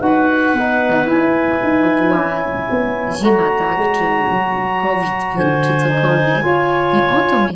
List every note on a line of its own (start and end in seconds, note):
0.00 0.53 D#4
0.00 0.56 F#4
0.00 2.15 B4
0.00 1.07 F#5
0.53 1.06 B3
0.53 1.05 D#4
1.05 3.19 E4
1.05 1.60 E4
1.05 3.23 G#5
1.62 2.14 D#4
2.14 2.67 C#4
2.14 5.36 C#5
2.70 3.22 B3
3.22 3.75 A3
3.22 5.87 F#4
3.22 5.37 A#5
3.77 4.29 G#3
4.29 5.36 F#3
5.36 6.43 D3
5.36 6.43 C5
5.36 7.51 G#5
5.87 6.41 D#4
6.42 7.49 F4
6.42 7.51 F4
6.42 7.51 C#5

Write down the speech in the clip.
bo, bo była zima, tak, czy COVID był, czy cokolwiek. Nie o to mi